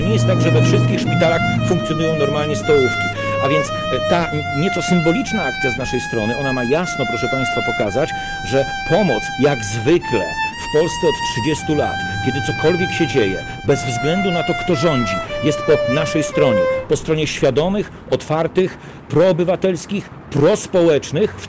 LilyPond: \new Staff \with { instrumentName = "violin" } { \time 4/4 \tempo 4 = 114 dis''2 f''4 dis''4~ | dis''4 f''4 cis''4 dis''4 | f''2 g''4 gis''4~ | gis''4 f''2 g''4~ |
g''2. a''4 | ais''2 g''2~ | g''2 f''2 | e''4 d''2 c''4 | }